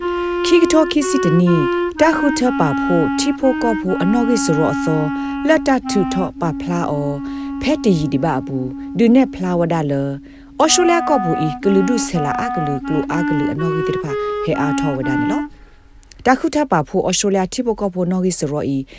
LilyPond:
\new Staff \with { instrumentName = "clarinet" } { \time 4/4 \tempo 4 = 124 f'2 fis'4 f'4 | dis'4 cis'2 dis'4 | cis'1 | c'4 cis'2.~ |
cis'1~ | cis'2 b2 | cis'4 b4. cis'8 d'4 | fis'4 gis'4 cis'4 d'4 | }